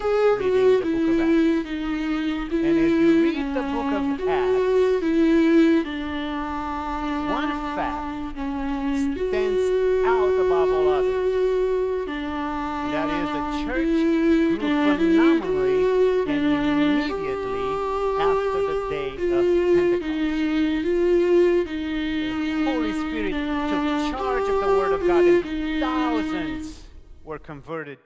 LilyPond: \new Staff \with { instrumentName = "viola" } { \time 4/4 \tempo 4 = 72 gis'8 fis'8 e'4 dis'4 e'4 | cis'4 fis'4 e'4 d'4~ | d'2 cis'4 fis'4~ | fis'2~ fis'8 d'4.~ |
d'8 e'4 d'8 e'8 fis'4 d'8~ | d'8 g'2~ g'8 f'4 | dis'4 f'4 dis'2 | d'4 g'4 f'8 dis'4. | }